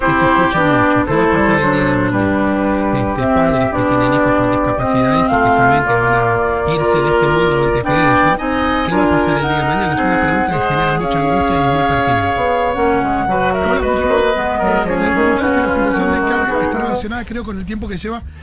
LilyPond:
<<
  \new Staff \with { instrumentName = "flute" } { \time 4/4 \tempo 4 = 113 c''4 d''4 c''2 | b'2 e''4 d''4~ | d''4 dis''4 f''4 d''4~ | d''2~ d''8. g''4 gis''16~ |
gis''4.~ gis''16 fis''2~ fis''16~ | fis''8. f''2.~ f''16 | fis''4. e''8 dis''2 | cis''4 b'4 ais'4 gis'8 ais'16 b'16 | }
  \new Staff \with { instrumentName = "oboe" } { \time 4/4 g'2 a'2 | g'1~ | g'2 f'2~ | f'8. ais'2 d''4 dis''16~ |
dis''8. ais'2 gis'4 c''16~ | c''8. cis''2.~ cis''16~ | cis''4 b'8 ais'8 b'4. ais'8 | gis'4 fis'8 f'8 fis'2 | }
  \new Staff \with { instrumentName = "clarinet" } { \time 4/4 e'4 d'4 e'4 d'4~ | d'2 c'4 d'4~ | d'4 c'2 ais4~ | ais8. f'2 d'4 dis'16~ |
dis'8. f'4 dis'2 gis'16~ | gis'1 | cis'4 fis'2 b4 | cis'2. dis'8 b8 | }
  \new Staff \with { instrumentName = "bassoon" } { \time 4/4 c'4 b4 a8 g8 fis4 | g2 c'4 b4~ | b4 c'4 a4 ais4~ | ais2~ ais8. b4 c'16~ |
c'8. d'4 dis'4 c'4 gis16~ | gis8. cis'2~ cis'8 b8. | ais8 gis8 fis4 b8 ais8 gis8 fis8 | f8 dis8 cis4 fis8 gis8 b8 gis8 | }
>>